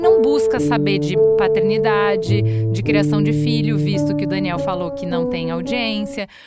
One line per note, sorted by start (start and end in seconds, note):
0.01 0.56 A3
0.56 1.12 D3
1.12 2.25 A3
2.26 2.83 A2
2.85 3.92 D3
3.92 4.49 D4
4.54 5.09 C#4
5.09 5.64 B3
5.64 6.19 C#4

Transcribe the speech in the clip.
não busca saber de paternidade, de criação de filho, visto que o Daniel falou que não tem audiência.